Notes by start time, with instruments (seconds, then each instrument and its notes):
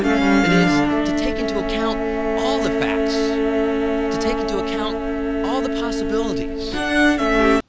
0.00 cello A3, viola C#4, violin A4 F5
0.21 cello G3
0.45 cello F3, viola D4
0.67 cello D3
0.88 cello A3, violin E5
1.37 viola C#4
6.73 viola D4, cello D4, violin F#5
7.17 cello A3, viola C#4, violin E5
7.38 violin G4